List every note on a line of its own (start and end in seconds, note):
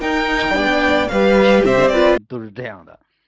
0.00 0.52 D#4
0.00 0.54 D#4
0.00 0.55 A#4
0.00 1.08 G5
0.52 1.09 B3
0.52 1.06 D4
0.52 1.11 D5
1.08 1.64 G3
1.08 1.93 G4
1.08 1.65 B4
1.08 1.62 F5
1.64 2.18 C4
1.64 1.91 C5
1.64 1.88 E5
1.88 2.18 F4
1.88 2.18 B4
1.88 2.15 D5